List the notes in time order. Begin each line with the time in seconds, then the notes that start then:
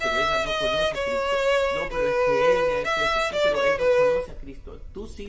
0.00 E5
0.46 D#5
0.94 C#5
1.90 B4
2.84 E5
3.32 D5
3.54 C#5
3.78 B4